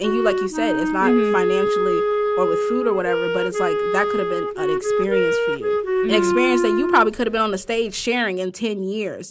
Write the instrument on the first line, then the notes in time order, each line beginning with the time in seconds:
clarinet
0.00 F#4
0.49 D#4
1.00 G#4
3.03 A#4
3.51 G#4
4.54 F#4
4.80 G#4
5.07 A#4
5.59 G#4
5.83 F#4
6.08 F4